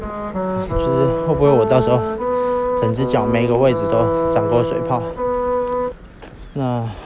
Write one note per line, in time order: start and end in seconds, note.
0.00 0.33 G#3
0.33 0.68 F#3
0.68 1.42 E3
1.43 2.17 A3
2.17 2.91 B3
2.95 3.66 B2
3.66 5.14 E3
5.15 5.89 B3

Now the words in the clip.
就是会不会我到时候整只脚每一个位置都长过水泡？那